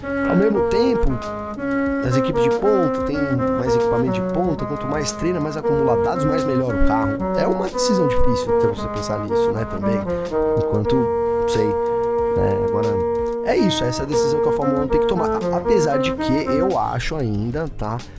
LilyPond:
\new Staff \with { instrumentName = "bassoon" } { \time 4/4 \tempo 4 = 115 cis'4 ais4 gis4 cis'4 | c'8 ais8 c'4 cis'8 c'8 ais8. fis16~ | fis8. gis2 ais4 c'16~ | c'8. cis'4 fis4 b4~ b16~ |
b16 ais8 gis4 ais8 gis8 g8 f8 dis16~ | dis8. ais2.~ ais16~ | ais2 dis'4 ais4 | c'8 ais8 a8 f8 ais8 c'8 dis'8 c'8 | }